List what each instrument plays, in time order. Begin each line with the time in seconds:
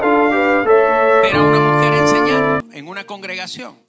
0.00 tuba D4, trombone F4, horn A4, trumpet F5
0.31 trombone G4, horn B4
0.63 tuba A3, trombone A4, horn C#5, trumpet E5
1.31 tuba D3, trombone F4, horn A4, trumpet D5
1.96 tuba D4
2.28 tuba C4, trombone E4